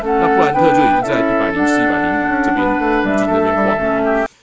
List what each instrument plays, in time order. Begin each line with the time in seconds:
0.00 bassoon A3, clarinet C#4, oboe A4, flute F#5
0.51 bassoon B3, clarinet D4, oboe B4, flute G5
1.01 bassoon C#4, clarinet E4, oboe A4, flute E5
1.53 bassoon D4, clarinet D4, flute F#5
2.28 bassoon C#4
2.55 bassoon B3, oboe B4
2.78 bassoon A3
3.03 bassoon G3, flute E5
3.26 bassoon A3, oboe A4
3.55 bassoon G3
3.76 bassoon A3, clarinet C#4
4.04 oboe G4